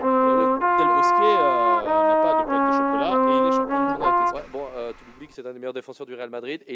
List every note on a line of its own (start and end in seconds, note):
0.00 0.60 C4
0.60 1.84 F4
1.84 2.46 D#4
2.46 3.07 C#4
3.07 3.67 C4
3.67 3.98 C#4
4.03 4.34 F4